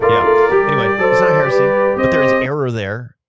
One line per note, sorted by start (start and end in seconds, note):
0.00 0.24 A#3
0.00 0.50 F4
0.00 0.98 A#4
0.00 1.97 D5
0.24 0.48 A3
0.50 0.97 G3
0.50 0.99 G4
0.97 1.45 F#3
0.97 1.44 A4
0.97 1.47 C5
1.44 1.94 G3
1.44 2.42 G4
1.44 1.96 B4
1.96 2.45 C4
1.96 2.45 C5
1.96 2.46 D#5